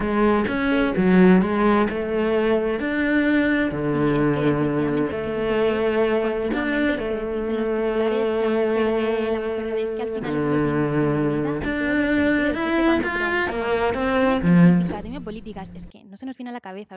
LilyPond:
\new Staff \with { instrumentName = "cello" } { \time 4/4 \tempo 4 = 129 gis4 cis'4 fis4 gis4 | a2 d'2 | d2. a4~ | a2 d'4 a4~ |
a1~ | a2 d2~ | d4 d'2 e'4 | f'4 ais4 c'4 f4 | }